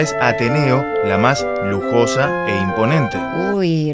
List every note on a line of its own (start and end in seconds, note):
0.00 0.44 C#4
0.00 1.35 A4
0.00 0.45 E5
0.00 0.46 E5
0.46 0.90 D4
0.46 0.90 D5
0.46 1.79 F5
0.90 1.34 A3
0.90 1.32 C5
1.32 2.22 G4
1.32 1.76 D5
1.38 1.80 B3
1.76 2.23 C4
1.76 2.64 C5
1.76 2.23 E5
2.22 2.67 F3
2.22 3.10 F4
2.22 2.67 G#5
2.66 3.11 A#3
2.66 3.10 C#5
2.66 3.54 G5
3.10 3.54 C4
3.10 3.54 E4
3.10 3.32 C5
3.34 3.54 A#4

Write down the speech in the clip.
es Ateneo, la más lujosa e imponente. Uy,